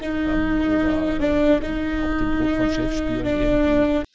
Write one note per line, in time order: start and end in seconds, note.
0.00 1.20 D#4
1.20 1.60 D4
1.62 3.23 D#4
3.23 4.04 D4